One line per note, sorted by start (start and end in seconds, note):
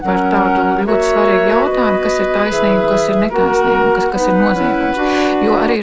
0.00 0.85 F#3
0.00 0.84 C#4
0.00 0.86 A#4
0.00 0.82 F#5
0.84 1.67 A#3
0.84 2.47 F#4
0.84 1.64 C#5
0.84 1.65 E5
1.64 2.51 B3
1.64 3.29 B4
1.64 2.47 D#5
2.47 3.30 E3
2.47 3.29 G#4
2.47 3.31 E5
3.29 4.10 A#3
3.29 4.13 F#4
3.29 4.11 A#4
3.29 5.76 F#5
4.10 4.52 B3
4.10 4.54 D#4
4.17 5.76 B4
4.53 4.94 C#4
4.53 4.95 E4
4.95 5.76 D4
4.95 5.76 F#4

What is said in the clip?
par tādu ļoti svarīgu jautājumu, kas ir taisnīgi kas ir netaisnīgi un kas, kas ir noziegums. Jo arī